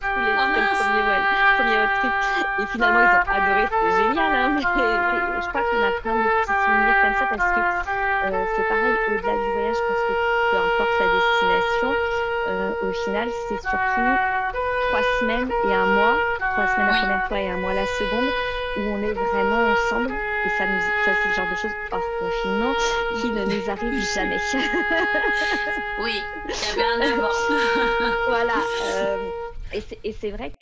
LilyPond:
\new Staff \with { instrumentName = "oboe" } { \time 4/4 \tempo 4 = 65 g'2. f'8 g'8 | a'8 g'8 f'4 ais'8 a'8 g'4 | f'8 g'8 a'4 ais'2~ | ais'2~ ais'8. fis'4 b'16~ |
b'8. ais'4 fis'4 b'4~ b'16~ | b'8. ais'4 gis'2 ais'16~ | ais'4.~ ais'16 gis'2~ gis'16~ | gis'4 ais'2. | }